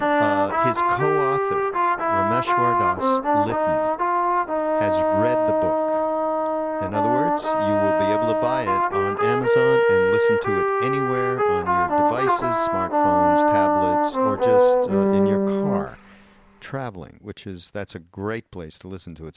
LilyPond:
\new Staff \with { instrumentName = "trombone" } { \time 4/4 \tempo 4 = 121 d'4 e'8 f'8 g'4. f'8 | e'4 f'4 c'8 d'8 dis'4 | f'4 dis'2.~ | dis'2 d'4 dis'4~ |
dis'4. f'8 g'8 gis'8 ais'4~ | ais'4 g'2 gis'8 f'8 | d'8 g'16 f'16 e'4 d'2~ | d'8 c'8 b4 g2 | }